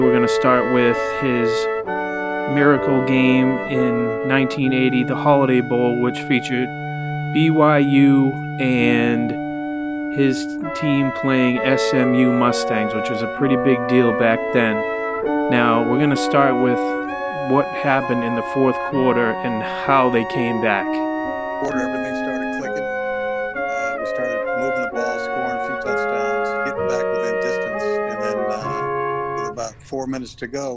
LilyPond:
<<
  \new Staff \with { instrumentName = "trumpet" } { \time 4/4 \tempo 4 = 65 e''2 fis''4 e''4~ | e''4 fis''2.~ | fis''2.~ fis''8 e''8~ | e''4. fis''4 d''4 e''8~ |
e''8 fis''2 gis''4.~ | gis''8 ais''2. gis''8~ | gis''8 fis''4 f''8 dis''8 f''8 fis''4 | f''4 dis''2 cis''4 | }
  \new Staff \with { instrumentName = "horn" } { \time 4/4 cis''2 a'4 b'4 | a'1~ | a'1~ | a'8 cis''2 b'4 a'8~ |
a'4. b'4 cis''4.~ | cis''2~ cis''8 dis''4.~ | dis''8 c''4 cis''8 c''4 cis''4~ | cis''2~ cis''8 c''8 gis'4 | }
  \new Staff \with { instrumentName = "trombone" } { \time 4/4 a'2 d'2 | cis'4 d'2.~ | d'2.~ d'8 e'8~ | e'8 a'8 g'8 fis'2 e'8~ |
e'8 d'8 cis'8 fis'2 f'8~ | f'8 fis'2. gis'8~ | gis'2. fis'4 | gis'4 ais'4 gis'8. fis'16 f'4 | }
  \new Staff \with { instrumentName = "tuba" } { \time 4/4 a8 b8 cis'8 a8 fis4 g4 | a4 d2.~ | d4. d'2 cis'8~ | cis'8 a4 ais4 b4 cis'8~ |
cis'8 d'2 cis'4.~ | cis'8 fis4 fis'8 f'8 dis'8 cis'8 c'8~ | c'8 gis4 cis'4. ais4 | gis4 fis4 gis4 cis4 | }
>>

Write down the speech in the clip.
we're going to start with his miracle game in 1980, the Holiday Bowl, which featured BYU and his team playing SMU Mustangs, which was a pretty big deal back then. Now, we're going to start with what happened in the fourth quarter and how they came back. quarter, everything started clicking. Uh, we started moving the ball, scoring a few touchdowns, getting back within distance, and then uh, with about four minutes to go,